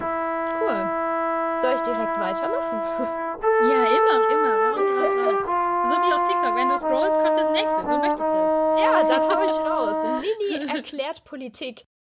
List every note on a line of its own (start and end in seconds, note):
0.00 3.38 E4
3.42 4.76 A4
4.76 5.44 G4
5.46 6.81 F4
6.81 7.83 D#4
7.85 8.18 D4
8.18 10.22 D#4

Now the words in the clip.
Cool. Soll ich direkt weitermachen? Ja, immer, immer. Raus, raus, raus. So wie auf TikTok, wenn du scrollst, kommt das nächste. So möchte ich das. Ja, dann hau ich raus. Nini erklärt Politik.